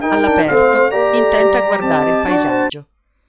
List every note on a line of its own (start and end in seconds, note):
0.00 0.23 D#4
0.00 0.47 D#4
0.00 0.47 A#4
0.00 0.45 G5
0.23 0.46 D4
0.47 0.93 A3
0.47 0.91 C4
0.47 0.91 C5
0.47 0.91 F5
0.91 1.14 A#3
0.91 2.27 G4
0.91 1.81 D5
0.91 1.81 A#5
1.14 1.36 A3
1.39 1.81 G3
1.81 2.24 C4
1.81 2.26 D#5
1.81 2.70 A5
2.24 2.69 D4
2.24 2.70 F#4
2.24 2.48 D5
2.48 2.70 C5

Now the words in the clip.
all'aperto, intenta a guardare il paesaggio.